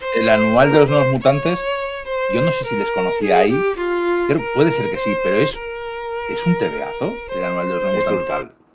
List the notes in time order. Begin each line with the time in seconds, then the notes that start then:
0.01 C5
0.59 A#4
0.86 C5
1.21 C#5
2.05 C5
2.63 A#4
3.21 G#4
3.49 G4
3.76 F4
4.37 A#4
4.94 C5
5.53 A#4
7.28 C5